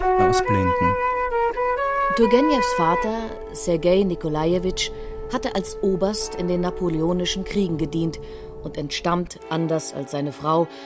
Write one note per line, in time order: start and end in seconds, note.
0.00 0.43 F#4
0.44 1.30 B4
1.30 1.52 A#4
1.55 1.76 B4
1.76 2.21 C#5
2.21 3.08 B4
3.08 9.25 A4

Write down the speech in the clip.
ausblenden. Turgenjews Vater, Sergei Nikolajewitsch, hatte als Oberst in den napoleonischen Kriegen gedient und entstammt, anders als seine Frau,